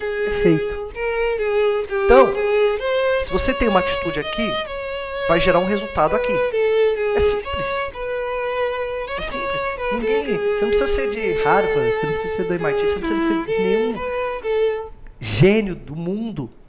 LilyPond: \new Staff \with { instrumentName = "violin" } { \time 4/4 \tempo 4 = 129 gis'2 ais'4 gis'4 | g'4 gis'4 c''4 cis''4~ | cis''4 dis''4 cis''2~ | cis''4 b'4 a'4 gis'4 |
cis''4 b'2~ b'8 cis''16 dis''16 | cis''4 b'8 a'8 gis'2 | a'2. gis'4 | e'4 a'4 b'4 a'4 | }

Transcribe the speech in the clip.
efeito. Então, se você tem uma atitude aqui, vai gerar um resultado aqui. É simples. É simples. Ninguém. Você não precisa ser de Harvard, você não precisa ser do MIT, você não precisa ser de nenhum gênio do mundo